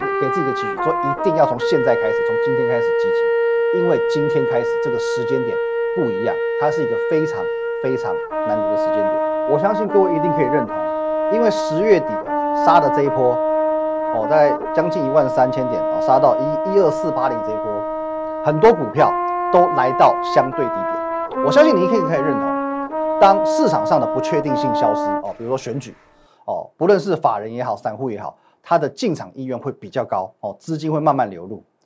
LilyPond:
\new Staff \with { instrumentName = "trombone" } { \time 4/4 \tempo 4 = 76 g'4 f'8 dis'8 ais'2~ | ais'1~ | ais'2~ ais'8 dis'4.~ | dis'8 d'4 dis'2 d'8~ |
d'8 dis'4. d'8 dis'4.~ | dis'1 | f'2 e'4 c'4 | cis'4 dis'2 d'4 | }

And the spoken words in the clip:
给自己一个期许，说一定要从现在开始，从今天开始积极，因为今天开始这个时间点不一样，它是一个非常非常难得的时间点。我相信各位一定可以认同，因为十月底哦杀的这一波哦，在将近一万三千点哦，杀到一一二四八零这一波，很多股票都来到相对低点。我相信你可以可以认同，当市场上的不确定性消失哦，比如说选举。哦，不论是法人也好，散户也好，他的进场意愿会比较高哦，资金会慢慢流入，